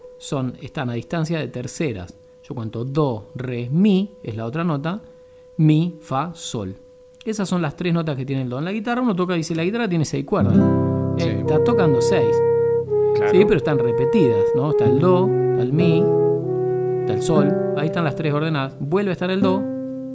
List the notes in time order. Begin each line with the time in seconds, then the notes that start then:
0.00 B4
11.44 A#4
12.87 G#4
13.60 A#4
14.67 G#4
15.01 F#4
15.74 G#4
16.42 F#4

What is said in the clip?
Son, están a distancia de terceras. Yo cuento do, re, mi, es la otra nota, mi, fa, sol. Esas son las tres notas que tiene el do. En la guitarra uno toca, dice, la guitarra tiene seis cuerdas. Eh, está tocando seis. Claro. Sí, pero están repetidas, ¿no? Está el do, está el mi, está el sol, ahí están las tres ordenadas. Vuelve a estar el do